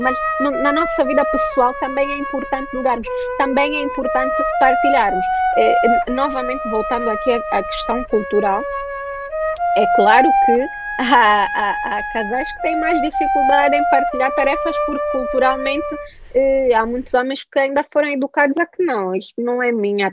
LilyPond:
\new Staff \with { instrumentName = "flute" } { \time 4/4 \tempo 4 = 119 dis''4 e''4 dis''4 cis''4~ | cis''2 b'2 | dis''4 f''4 fis''4 f''4 | dis''1 |
cis''2~ cis''8 dis''8 f''4 | g''4 gis''2.~ | gis''4 f''4 g''4 f''4 | d''1 | }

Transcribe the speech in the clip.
Mas no, na nossa vida pessoal também é importante lugarmos, também é importante partilharmos. É, novamente, voltando aqui à, à questão cultural, é claro que há, casais que têm mais dificuldade em partilhar tarefas porque culturalmente eh, há muitos homens que ainda foram educados a que não, isto não é minha